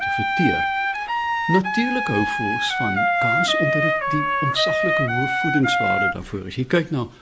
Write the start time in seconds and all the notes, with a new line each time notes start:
0.00 G5
0.93 G#5
1.07 A#5
1.63 G#5
2.69 F#5
2.96 F5
3.47 D#5
4.01 C#5
4.55 D#5
5.07 F#5
5.63 F5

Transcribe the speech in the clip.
te verteer. Natuurlik hou voels van kaas omdat dit die ontsaglike hoë voedingswaarde daarvoor is. Jy kyk na